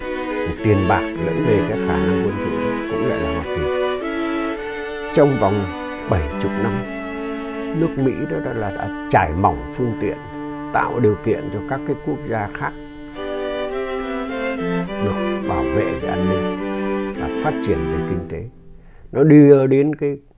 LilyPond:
<<
  \new Staff \with { instrumentName = "violin" } { \time 4/4 \tempo 4 = 105 b'4 cis''4 b'4 a'4 | b'4 cis''4 d''4 e''4 | fis''2. e''4~ | e''2 fis''2~ |
fis''1~ | fis''2. d''4 | e''4 f''8 e''8 d''4 c''4 | d''4 b'4 a'4 g'4 | }
  \new Staff \with { instrumentName = "violin" } { \time 4/4 fis'8 gis'8 a'4 gis'4 fis'4 | e'2 b'4 a'4~ | a'2 b'2 | a'1~ |
a'1~ | a'2. g'4~ | g'4 c''8 a'8 b'4 g'4 | a'4 g'4 e'2 | }
  \new Staff \with { instrumentName = "viola" } { \time 4/4 dis'4 e'4. d'8 cis'4 | b4 a8 cis'8 fis'4 e'4 | d'1 | cis'2 d'2~ |
d'1~ | d'1 | c'2 g'8 f'8 e'4 | d'2 c'4 b4 | }
  \new Staff \with { instrumentName = "cello" } { \time 4/4 b4 a4 e4 fis4 | gis4 a4 b4 cis'4 | d'4. cis'8 b8 a8 g4 | a2 d'2 |
d1~ | d2. b4 | c'8 b8 a8 f8 g4 c4 | fis4 g4 a4 e4 | }
>>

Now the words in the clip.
về tiền bạc lẫn về cái khả năng quân sự đó cũng lại là Hoa Kỳ. Trong vòng 70 năm, nước Mỹ đó, đó là đã trải mỏng phương tiện, tạo điều kiện cho các cái quốc gia khác được bảo vệ về an ninh và phát triển về kinh tế. Nó đưa đến cái